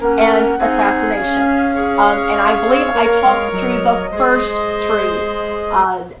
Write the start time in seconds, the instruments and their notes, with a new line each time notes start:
0.00 bassoon A#3, clarinet C#4, oboe A#4, flute F#5
0.58 bassoon C4, clarinet D#4, oboe G#4
1.15 bassoon C#4, clarinet C#4, flute F5
1.74 clarinet G#4, oboe C#5
2.66 bassoon C4
2.92 bassoon A#3, clarinet A#4
3.24 bassoon G#3
3.51 bassoon F#3, flute D#5
4.11 bassoon G#3, clarinet G#4, oboe C5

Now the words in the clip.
and assassination. Um, and I believe I talked through the first three uh,